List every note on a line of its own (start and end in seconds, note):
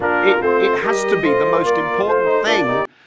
0.00 0.39 A#3
0.00 0.39 D4
0.00 0.79 F4
0.00 0.42 A#4
0.41 0.82 A3
0.41 0.83 C4
0.41 0.82 C5
0.79 1.22 G3
0.79 1.24 G4
0.79 1.21 A#4
0.79 1.64 D#5
1.22 1.63 A3
1.22 2.25 F4
1.22 1.65 C5
1.63 2.04 A#3
1.63 2.06 A#4
1.63 2.06 D5
2.05 2.46 A3
2.05 2.46 C5
2.25 2.45 D#4
2.45 2.85 A#3
2.45 2.66 D4
2.45 2.66 F4
2.45 2.85 D5
2.67 2.85 D#4
2.67 2.85 G4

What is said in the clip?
it, it has to be the most important thing